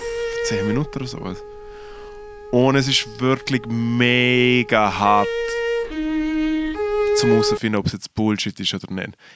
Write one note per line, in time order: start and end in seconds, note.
0.00 0.81 A#4
0.81 5.03 G#4
5.03 5.88 A#4
5.90 6.74 D#4
6.74 7.57 G#4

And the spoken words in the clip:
zehn Minuten oder sowas. Und es ist wirklich mega hart zum herausfinden, ob es jetzt Bullshit ist oder nicht.